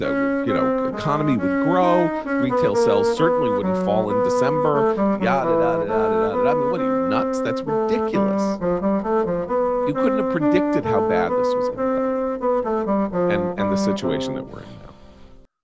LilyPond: \new Staff \with { instrumentName = "bassoon" } { \time 4/4 \tempo 4 = 133 cis'4 c'4 gis4 cis'4 | dis'4 cis'8 b8 ais4 b4 | fis4 b4. a8 g8 fis8 | e4 a4 b4 c'4~ |
c'4 a4 g4 f8 g8 | a8 f8 b4 c'4 d'4 | a4 b4 c'4. b8 | a8 g8 f4 g4 c4 | }